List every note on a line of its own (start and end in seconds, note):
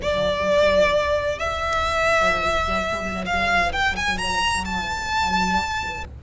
0.01 1.38 D5
1.38 3.25 E5
3.25 3.72 F5
3.72 3.95 G5
3.95 4.18 G#5
4.18 4.64 A#5
4.64 6.04 A5